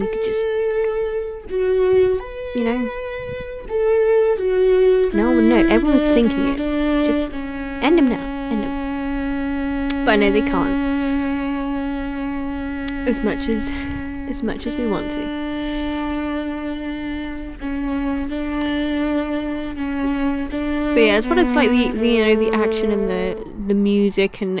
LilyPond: \new Staff \with { instrumentName = "viola" } { \time 4/4 \tempo 4 = 82 a'2 fis'4 b'4~ | b'4 a'4 fis'4 e'4 | d'8 cis'8 d'4 cis'2~ | cis'1~ |
cis'1 | d'1 | cis'4 d'2 cis'4 | d'4 b4 a2 | }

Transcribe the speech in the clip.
we could just, you know, no one would know. Everyone was thinking it. Just end him now. End him. But I know they can't. As much as as much as we want to. But yeah, as well as like the, the you know the action and the the music and